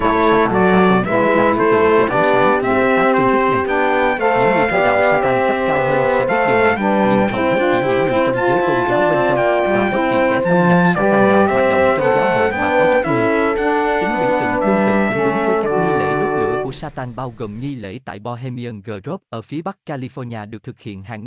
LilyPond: <<
  \new Staff \with { instrumentName = "trumpet" } { \time 4/4 \tempo 4 = 115 cis''4 d''4 e''4 c''4 | d''4 e''4 c''4 g''4 | f''2 e''2 | f''4 g''2. |
a''2 g''2 | a''4 d''4 e''4 fis''4 | g''4 e''4 fis''2 | e''2 d''2 | }
  \new Staff \with { instrumentName = "horn" } { \time 4/4 a'2 b'4 a'4 | g'1 | c''4 d''4 c''2~ | c''4 b'4 c''2~ |
c''4 d''2 c''4~ | c''4 b'4 c''2 | b'4 a'2 b'4~ | b'4 a'2. | }
  \new Staff \with { instrumentName = "saxophone" } { \time 4/4 e'4 fis'4 e'2 | d'4 c'2 d'4 | a'4 g'2. | a'4 d'4 e'8 f'8 g'8 e'8 |
f'2. e'4 | f'4 g'2 a'4 | d'4 e'4 d'2~ | d'4 cis'4 fis'2 | }
  \new Staff \with { instrumentName = "cello" } { \time 4/4 a4 fis4 gis4 a4 | b4 c'2 b4 | a4 b4 c'4 b4 | a4 g4 c'8 d'8 e'8 c'8 |
f'8 e'8 d'8 c'8 ais8 g8 c'4 | f4 g4 c'4 b16 a8. | b4 cis'4 d'4 b4 | g4 a4 d2 | }
>>